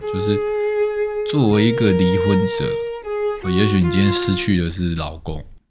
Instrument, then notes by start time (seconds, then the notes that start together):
violin
0.00 G#4
1.51 A#4
3.02 G#4
3.42 F#4
3.82 F4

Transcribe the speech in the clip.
就是作为一个离婚者，哦，也许你今天失去的是老公，